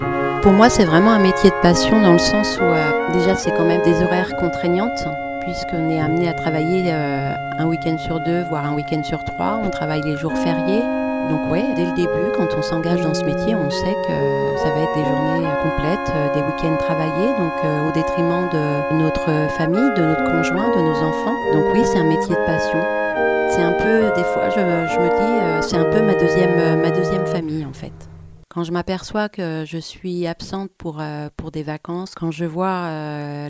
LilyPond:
<<
  \new Staff \with { instrumentName = "trumpet" } { \time 4/4 \tempo 4 = 70 gis'4 cis''4 dis''4 f''8 fis''8 | gis''4 f''2.~ | f''1 | gis''1 |
ais''2 gis''2~ | gis''2. f''4 | ais''2 gis''4 g''4 | f''2 dis''2 | }
  \new Staff \with { instrumentName = "horn" } { \time 4/4 f'8 fis'8 gis'2 ais'4 | c''4 gis'2.~ | gis'1~ | gis'2 c''4 cis''4~ |
cis''1~ | cis''1~ | cis''2 c''4 g'4 | c''4 ais'8 gis'8 g'2 | }
  \new Staff \with { instrumentName = "trombone" } { \time 4/4 cis'8 dis'8 f'4 dis'4 cis'4 | dis'4 cis'2.~ | cis'1 | dis'2 gis'2~ |
gis'4 fis'4 f'2~ | f'2. gis'4 | cis'4 ais4 dis'2~ | dis'4 d'4 ais2 | }
  \new Staff \with { instrumentName = "tuba" } { \time 4/4 cis4 cis'4 c'4 ais4 | gis4 cis'2 cis4~ | cis2. cis'4 | c'2 gis4 f4 |
fis8 gis8 ais8 c'8 cis'2~ | cis'2.~ cis'8 c'8 | ais4 g4 gis4 ais4 | gis4 ais4 dis2 | }
>>